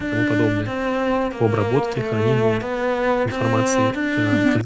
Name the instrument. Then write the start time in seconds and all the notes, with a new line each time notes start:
cello
0.00 D4
0.66 C4
1.31 A#3
1.96 A3
2.61 B3
3.31 C4
3.94 D4